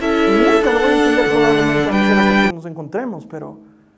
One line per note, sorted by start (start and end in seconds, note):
0.00 0.61 C#4
0.00 0.62 E4
0.00 1.89 A4
0.00 0.64 E5
0.61 1.24 D4
0.61 2.51 D4
0.61 1.91 F#5
1.26 1.89 D3
1.90 2.51 G3
1.90 2.51 B4
1.90 2.51 G5